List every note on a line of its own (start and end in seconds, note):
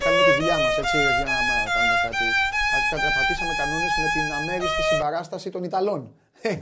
0.00 0.40 C#5
0.40 0.82 D#5
0.83 1.25 F5
1.27 1.66 G#5
1.66 2.08 F5
2.12 2.52 G5
2.52 2.94 G#5
2.96 3.37 G5
3.37 4.60 G#5
4.60 5.02 D#5